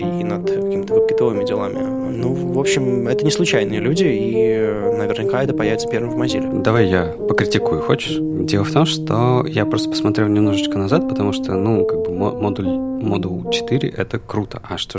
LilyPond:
\new Staff \with { instrumentName = "tuba" } { \time 4/4 \tempo 4 = 138 f4 g4 a4 b4 | c'4 f4 g4 gis4 | g8 f8 g4 a4 ais4 | g8 dis8 ais4 dis'8 c'4 ais8~ |
ais8 gis4 ais4 dis4.~ | dis2 dis'2 | d'4 c'4. ais8 a4 | b4 c'4 f4 ais4 | }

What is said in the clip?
и над какими-то веб делами. Ну, в общем, это не случайные люди, и э, наверняка это появится первым в Mozilla. Давай я покритикую, хочешь? Дело в том, что я просто посмотрел немножечко назад, потому что, ну, как бы модуль модуль 4— это круто. А что